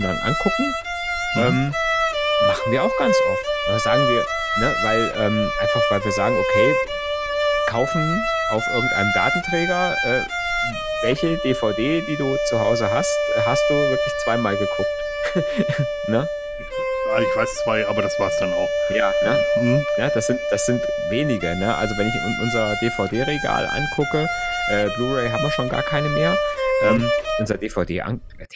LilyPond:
\new Staff \with { instrumentName = "violin" } { \time 4/4 \tempo 4 = 70 e''4 f''4 e''8 d''8 c''4 | d''4 e''4 d''4 c''4 | d''4 e''4 f''4 g''4 | f''8 dis''8 d''2.~ |
d''2.~ d''8 c''8~ | c''8 d''2.~ d''8~ | d''4 f''2 g''4 | f''4 dis''4 d''4 c''8 d''16 dis''16 | }